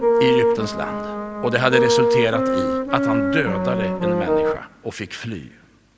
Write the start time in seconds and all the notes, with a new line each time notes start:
0.00 A#3
0.56 G#3
1.70 A#3
2.31 C4
2.85 C#4
3.45 F#3
3.99 F3
4.25 D#3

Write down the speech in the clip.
i Egyptens land. Och det hade resulterat i att han dödade en människa och fick fly.